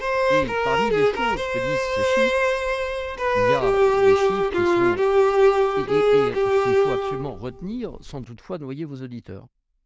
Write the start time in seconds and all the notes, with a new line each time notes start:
0.00 C5
0.48 A#4
0.90 G#4
1.15 A#4
1.36 C5
3.17 B4
3.61 G4
4.53 F4
4.97 G4
5.87 G#4
6.34 G4